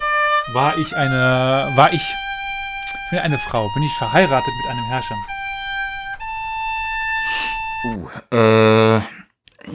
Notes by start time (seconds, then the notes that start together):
0.00 D5
0.43 D#5
0.90 F5
1.33 G5
3.28 G#5
3.54 A#5
5.28 G5
6.19 A5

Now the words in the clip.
War ich eine, war ich, ich bin eine Frau, bin ich verheiratet mit einem Herrscher? Uh, äh, äh,